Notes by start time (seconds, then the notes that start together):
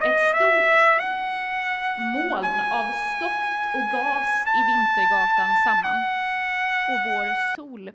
0.00 D#5
0.33 E5
0.98 F#5
2.42 G#5
4.45 A5
5.83 F#5